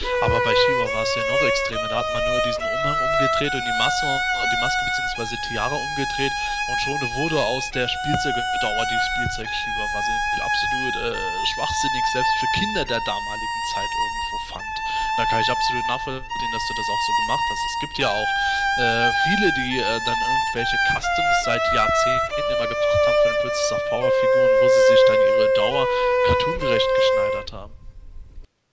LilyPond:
\new Staff \with { instrumentName = "violin" } { \time 4/4 \tempo 4 = 70 b'4 cis''4 dis''4 e''4 | fis''2 gis''2~ | gis''4 fis''2 gis''4~ | gis''4 a''2 ais''4~ |
ais''4 a''2 ais''4~ | ais''4 g''2 a''4 | g''8 f''8 e''4 d''2 | c''2 b'4 c''4 | }